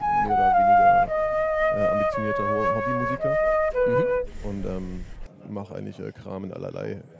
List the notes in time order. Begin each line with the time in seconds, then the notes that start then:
0.00 G#5
0.27 F#5
0.53 F5
1.07 D#5
2.12 C#5
3.19 D#5
3.73 B4